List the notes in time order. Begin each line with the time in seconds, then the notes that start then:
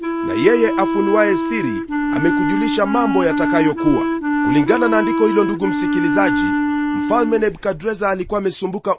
0.00 E4
1.88 D4
2.81 C#4
3.27 D4
3.74 E4
4.20 D4
4.65 E4
5.59 D4